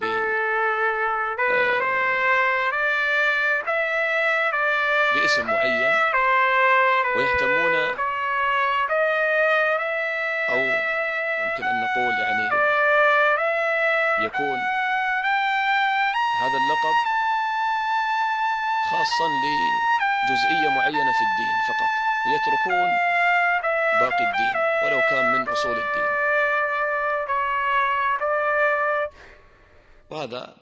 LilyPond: \new Staff \with { instrumentName = "trumpet" } { \time 4/4 \tempo 4 = 66 a'4. b'8 c''4 d''4 | e''4 d''4 e''8. c''4 b'16~ | b'8. cis''4 dis''4 e''4~ e''16~ | e''8. fis''4 d''4 e''4 fis''16~ |
fis''8. g''4 ais''4 a''4~ a''16~ | a''4 ais''4 g''4 a''4~ | a''4 f''4 e''8 f''16 g''16 e''4 | d''2 cis''4 d''4 | }